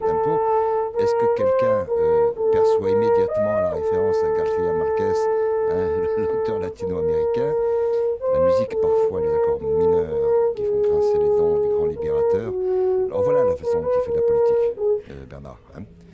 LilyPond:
\new Staff \with { instrumentName = "horn" } { \time 4/4 \tempo 4 = 128 a'2 ais'4 c''4 | ais'4 a'4 ais'4 dis''4 | a'1~ | a'2~ a'8 ais'4.~ |
ais'4. c''4 a'4 ais'8~ | ais'8 a'4 ais'4 gis'4.~ | gis'4. ais'4 fis'4. | b'4 ais'8 b'8 ais'4. gis'8 | }